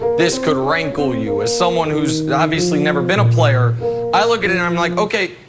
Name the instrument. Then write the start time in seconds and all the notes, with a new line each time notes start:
tuba
0.00 A#3
0.32 C4
0.63 C#4
0.97 C4
1.26 A#3
1.89 D#3
2.56 F3
3.15 A#2
3.80 A#3
4.44 F3